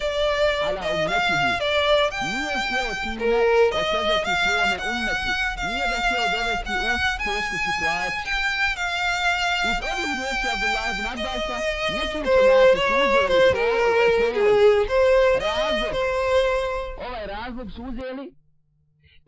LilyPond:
\new Staff \with { instrumentName = "violin" } { \time 4/4 \tempo 4 = 113 d''4. dis''8 f''4 d''4 | g''2 ais'4 dis''4 | f''4 fis''4. f''4.~ | f''8 fis''4 gis''2 g''8~ |
g''8 f''2 g''4.~ | g''4 dis''2 c''4 | cis''4 c''8 ais'4. gis'4 | c''4 dis''4 c''2 | }